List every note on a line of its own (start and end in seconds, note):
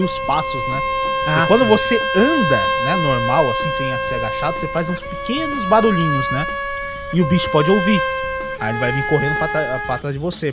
0.00 5.00 C5
5.01 7.15 C#5
7.19 8.58 C5
8.58 10.01 G#4